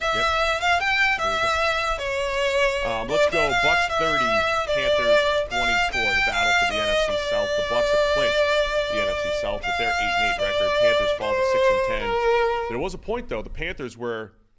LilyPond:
\new Staff \with { instrumentName = "violin" } { \time 4/4 \tempo 4 = 150 e''4. f''8 g''4 e''4~ | e''4 cis''2~ cis''8. d''16~ | d''16 e''8 f''4 e''2 d''16~ | d''4.~ d''16 f''4 g''4 f''16~ |
f''8. dis''4 d''2~ d''16~ | d''1 | f''2 d''2 | c''2 ais'2 | }